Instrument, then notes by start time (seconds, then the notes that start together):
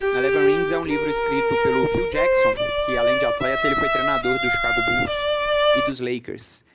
violin
0.00 G4
0.88 A#4
2.12 C5
2.56 D5
3.40 E5
4.23 F5
5.06 D5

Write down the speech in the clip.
Eleven Rings é um livro escrito pelo Phil Jackson, que além de atleta, ele foi treinador do Chicago Bulls e dos Lakers.